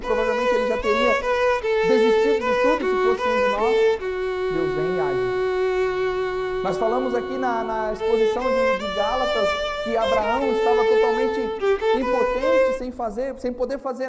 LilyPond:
\new Staff \with { instrumentName = "violin" } { \time 4/4 \tempo 4 = 150 b'2 cis''4 b'4 | a'2 b'4 fis'4 | b'4 a'4 fis'2~ | fis'1~ |
fis'1 | a'4 c''4 d''2~ | d''4 c''8 ais'8 a'2~ | a'4 g'8 a'8 b'4 c''4 | }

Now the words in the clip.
e provavelmente ele já teria desistido de tudo se fosse um de nós. Deus vem e age. Nós falamos aqui na, na exposição de, de Gálatas que Abraão estava totalmente impotente, sem fazer, sem poder fazer